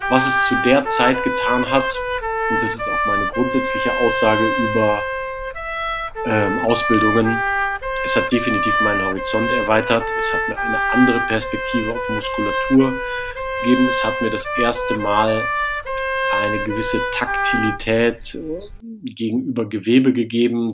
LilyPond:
\new Staff \with { instrumentName = "oboe" } { \time 4/4 \tempo 4 = 108 g'4. a'8 b'4 c''8 b'8 | a'4 d''4 c''2~ | c''2 e''4 a'4 | d''4 g'4 c''4 d''4~ |
d''8 c''4 b'8 a'4 g'4~ | g'8 c''4 b'8 c''4 b'4 | c''2 d''8 b'8 c''8 d''8~ | d''8 c''4. b'4 g'4 | }